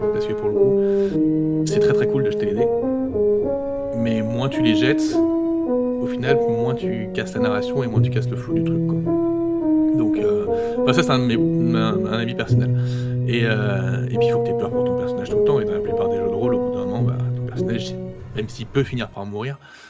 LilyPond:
\new Staff \with { instrumentName = "tuba" } { \time 4/4 \tempo 4 = 106 gis4 g4 dis4 gis4~ | gis8 ais8 c'8 gis8 cis'2 | dis'4 e'4 b4 ais4 | fis4 b4 b,4 e4 |
e'4 dis'4 gis8 ais8 b4 | e4 fis4 b,2~ | b,4 ais4 b4 gis4 | ais4 b4 b,4 fis4 | }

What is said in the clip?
Parce que pour le coup, c'est très très cool de jeter les dés. Mais moins tu les jettes, au final, moins tu casses la narration et moins tu casses le flow du truc. Quoi. Donc, euh, ça c'est un, un avis personnel. Et, euh, et puis il faut que tu aies peur pour ton personnage tout le temps. Et dans la plupart des jeux de rôle, au bout d'un moment, bah, ton personnage, même s'il peut finir par mourir,